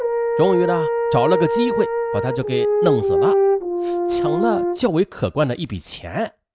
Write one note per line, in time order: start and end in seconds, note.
0.00 2.40 A#4
2.41 2.99 G#4
2.99 3.59 G4
3.61 4.79 F4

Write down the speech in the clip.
终于呢找了个机会。把他就给弄死了，抢了较为可观的一笔钱，